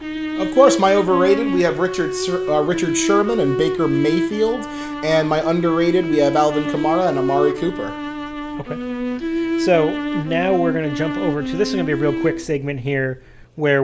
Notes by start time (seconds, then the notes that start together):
0.00 D#4
0.54 E4
0.83 D#4
1.07 C#4
1.62 F#4
2.72 E4
3.24 F#4
3.78 E4
4.30 D4
5.41 E4
6.48 D4
6.75 E4
7.03 F#4
7.54 D4
8.66 B3
9.20 E4
9.71 D4
10.24 C4
10.83 D4
11.36 C4
11.89 E4